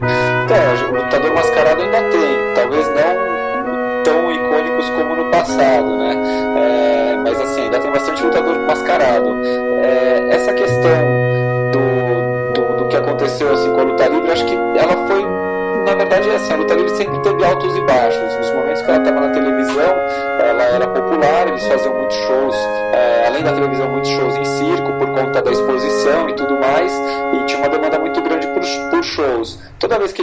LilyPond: <<
  \new Staff \with { instrumentName = "trumpet" } { \time 4/4 \tempo 4 = 66 b'8 cis''8 dis''4 e''4 cis''4 | dis''2 fis''2 | e''4 fis''4 dis''2~ | dis''2~ dis''8. f''4~ f''16~ |
f''8. dis''2 cis''4 fis''16~ | fis''4.~ fis''16 f''4 dis''4~ dis''16~ | dis''8. gis''4 f''2~ f''16 | dis''4 f''2. | }
  \new Staff \with { instrumentName = "horn" } { \time 4/4 fis'4 b'2 cis''4 | b'2 gis'2~ | gis'4 fis'2.~ | fis'2~ fis'8. f'4~ f'16~ |
f'8. ais'4 gis'2 cis''16~ | cis''8. dis''4 cis''4 ais'4 c''16~ | c''4.~ c''16 gis'2~ gis'16~ | gis'1 | }
  \new Staff \with { instrumentName = "trombone" } { \time 4/4 dis'8 e'8 fis'4 gis'4 fis'4~ | fis'2 dis'2 | cis'2 b2~ | b2~ b8. c'4 cis'16~ |
cis'4.~ cis'16 c'4 f'4 ais'16~ | ais'8. gis'2 fis'4 dis'16~ | dis'4.~ dis'16 cis'2~ cis'16 | c'4 cis'2. | }
  \new Staff \with { instrumentName = "tuba" } { \time 4/4 b,4 b8 ais8 gis4 ais4 | b2 c'2 | cis'4 ais4 b4.~ b16 b,16~ | b,4.~ b,16 ais4 a4 ais16~ |
ais8. fis4 gis4 cis4 ais16~ | ais8. c'4 cis'4 fis4 gis16~ | gis4.~ gis16 cis2~ cis16 | gis4 cis'2. | }
>>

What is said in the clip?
Então, o lutador mascarado ainda tem, talvez não tão icônicos como no passado, né? É, mas assim, ainda tem bastante lutador mascarado. É, essa questão do, do, do que aconteceu assim com a luta livre, acho que ela foi na verdade, assim, a luta livre sempre teve altos e baixos. Nos momentos que ela estava na televisão, ela era popular, eles faziam muitos shows, é, além da televisão, muitos shows em circo, por conta da exposição e tudo mais, e tinha uma demanda muito grande por, por shows. Toda vez que